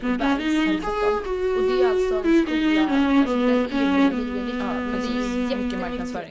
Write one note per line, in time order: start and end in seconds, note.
0.02 0.19 B3
0.19 0.38 C#4
0.38 0.79 D#4
0.83 1.24 G#4
1.25 2.24 F#4
2.24 2.44 E4
2.47 2.87 D#4
2.87 3.25 C#4
3.25 3.66 B3
3.71 4.11 C#4
4.11 6.16 B3